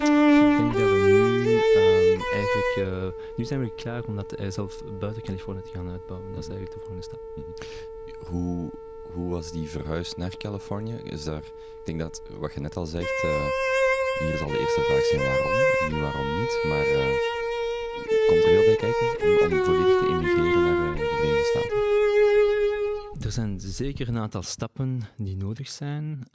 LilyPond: \new Staff \with { instrumentName = "violin" } { \time 4/4 \tempo 4 = 83 d'4 g'4 a'4 b'4 | a'1~ | a'1~ | a'1~ |
a'2 c''2 | ais'4 c''4 ais'2~ | ais'4 a'4 ais'8 gis'8 fis'4 | f'4 ais'4 gis'2 | }